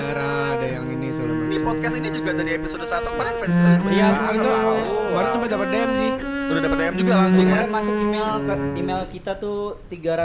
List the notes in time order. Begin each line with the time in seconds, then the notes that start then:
0.00 A#3
0.70 D#3
2.76 A#3
3.46 F3
3.80 G3
4.17 A3
4.85 A#3
5.50 C4
6.21 C#4
6.91 F#3
7.57 G#3
8.29 C#3